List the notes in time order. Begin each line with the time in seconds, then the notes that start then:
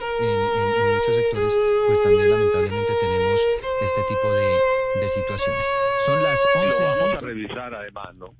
0.00 A#4
1.34 G#4
2.69 A#4
3.62 C5
5.38 C#5